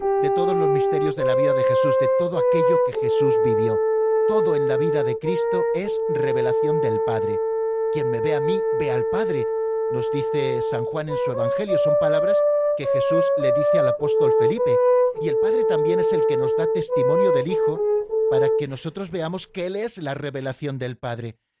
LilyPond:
\new Staff \with { instrumentName = "horn" } { \time 4/4 \tempo 4 = 103 g'2 c''2 | b'4 a'2.~ | a'4 ais'4 a'2~ | a'1~ |
a'2. b'8 cis''8 | d''2 cis''4 d''4 | a'4 b'4 a'2~ | a'4 b'4 a'8 gis'8 a'4 | }